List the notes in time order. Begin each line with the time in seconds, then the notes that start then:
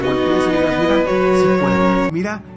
0.00 B3 D#4 F#4 D#5
0.55 B4
0.79 E4
1.05 F#3 F#4 C#5
1.58 C#4 A#4